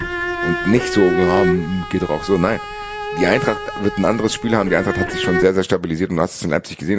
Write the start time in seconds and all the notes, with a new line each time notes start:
0.00 F4
0.79 F#4
1.55 G#4
4.69 F4
5.09 F#4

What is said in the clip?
Und nicht so, ja, geht doch auch so, nein. Die Eintracht wird ein anderes Spiel haben. Die Eintracht hat sich schon sehr, sehr stabilisiert und du hast es in Leipzig gesehen.